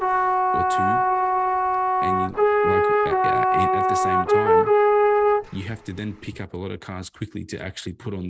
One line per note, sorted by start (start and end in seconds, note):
0.00 2.31 F#4
2.37 3.10 G#4
3.10 4.26 F#4
4.27 4.45 G#4
4.45 4.65 A4
4.66 5.43 G#4